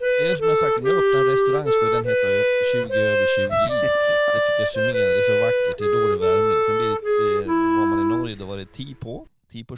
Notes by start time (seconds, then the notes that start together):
0.00 B4
0.39 A4
0.81 G4
1.62 A4
2.04 B4
2.89 C5
3.49 E5
3.68 D5
4.74 C5
4.93 B4
5.78 G#4
6.18 A4
7.02 G#4
7.44 E4